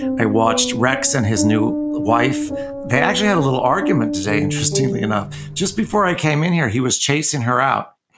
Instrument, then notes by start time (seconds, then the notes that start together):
tuba
0.00 C4
0.45 B3
0.89 C#4
1.35 D4
2.49 C#4
2.92 B3
3.35 C#4
3.79 D4
4.27 D3
4.71 G3